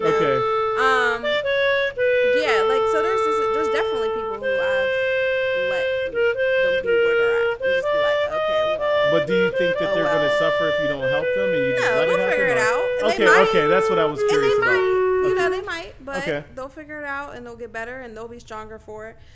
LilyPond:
\new Staff \with { instrumentName = "clarinet" } { \time 4/4 \tempo 4 = 123 a'2~ a'8 d''8 cis''4 | b'4 a'2.~ | a'4 c''2.~ | c''8 ais'8 c''4 ais'4. c''8 |
d''4 dis''4 d''4 ais'8 c''8 | d''2~ d''8 c''8 b'4~ | b'2. a'4~ | a'4 gis'4 fis'2 | }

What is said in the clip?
no. okay Um, yeah, like so. There's this, there's definitely people who I've let them be where they're at and just be like, okay, well, but do you think that Oh, they're going to suffer if you don't help them and you just let it happen figure it or- out, and okay might. okay that's what i was curious and they about might, you Okay. know, they might, but Okay. they'll figure it out and they'll get better and they'll be stronger for it.